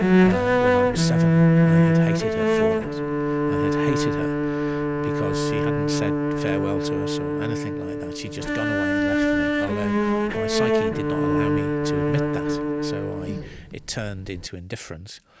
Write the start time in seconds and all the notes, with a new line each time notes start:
0.00 F#3
0.31 B3
0.95 E3
2.19 A3
2.84 D3
8.45 D4
9.68 G#3
10.32 A3
10.91 D3